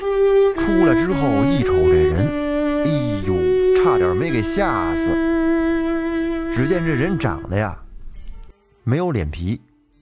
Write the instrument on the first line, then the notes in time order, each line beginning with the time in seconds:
viola
0.00 G4
0.55 E4
1.09 C#4
1.60 F#4
2.16 D4
3.22 F#4
4.27 E4